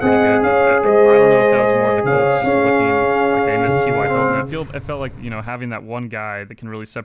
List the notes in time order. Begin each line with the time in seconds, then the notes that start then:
0.00 C4 G#4 D#5 F#5
0.42 C#4 C#5 F5
0.82 G#3 C5 D#5
2.03 C#3 C#5 F5
2.43 C#4 G#4
3.67 C#3
4.06 C4